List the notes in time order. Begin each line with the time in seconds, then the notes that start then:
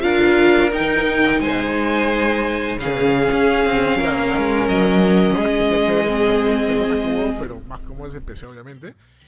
0.00 D4 F4 A#4 F5
0.72 D#4 G5
1.39 G#3 C5 G#5
2.76 C#3 C#4 G#4 F5
3.31 C#4
3.65 C4
3.97 A#3 A#4
4.37 G#3
4.68 F#3 D#5
5.35 G#3 G#4
6.07 C4